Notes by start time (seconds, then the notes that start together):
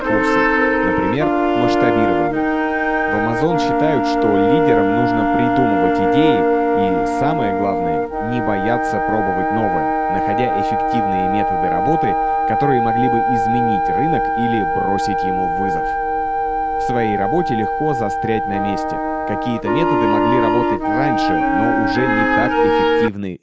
0.00 C4 D#4 A4 C5
0.57 A#4
1.18 D4 F4 A#4 F5
2.29 D#4 G5
3.47 A#3 D4 F5
8.09 D#4 G5
12.71 D#3
18.51 D#4
19.63 D4 F4 A#5
20.78 D#4 G5
21.38 C#4
21.94 C4 G#4 G#5
22.49 A#3 A#4